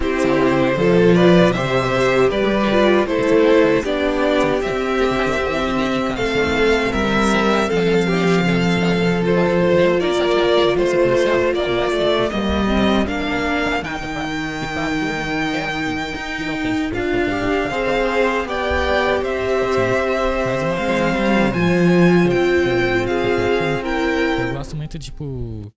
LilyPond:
<<
  \new Staff \with { instrumentName = "violin" } { \time 4/4 \tempo 4 = 78 c''4. d''8 e''4 d''4 | c''4 d''4 e''2 | f''4 e''4 f''2 | c''4 d''4 c''4 d''4 |
dis''4 f''4 g''2~ | g''2 f''2 | g''4 e''2 f''4 | gis''4 g''4 f''4 g''4 | }
  \new Staff \with { instrumentName = "violin" } { \time 4/4 g'4 a'8 b'8 c''4 b'4 | a'4 g'2. | a'4 ais'4 a'8 g'8 a'4~ | a'4 ais'4 c''4 ais'4~ |
ais'1~ | ais'2. c''4 | d''4 c''2.~ | c''2 gis'4 ais'4 | }
  \new Staff \with { instrumentName = "viola" } { \time 4/4 e'4 f'4 g'4. f'8 | e'4 d'4 c'2~ | c'1 | f'1 |
ais8 c'8 d'4 dis'2~ | dis'2 f'8 g'8 gis'4 | g'2. c'4 | f'2. e'4 | }
  \new Staff \with { instrumentName = "cello" } { \time 4/4 c'4 f4 c4 g4 | a4 b4 c'2 | a4 g4 f2~ | f4 ais4 a4 ais8 a8 |
g4 ais4 dis2~ | dis4 dis'4 d'4 c'4 | b4 c'2 gis8 g8 | f4 c'2. | }
>>